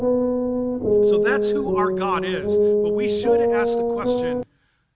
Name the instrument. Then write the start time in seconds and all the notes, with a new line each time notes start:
tuba
0.00 B3
0.83 G#3
1.65 F#3
2.42 G#3
3.23 A#3
4.03 B3